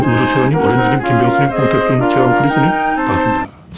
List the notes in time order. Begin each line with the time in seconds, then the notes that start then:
0.00 G#3 D#4 C5 G#5
0.52 A#3 C#4 A#4 F#5
0.74 C4 D#4
0.98 C#4 F4 G#4 F5
1.24 A#4
1.48 C4 G#4 C5 D#5
1.97 D4 F4 A#4 F5
2.47 D#4 G5
2.95 C4 C5 A5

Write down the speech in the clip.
우주 최강님, 오렌지님, 김병수님, 홍택중님, 최강 프리스님, 반갑습니다.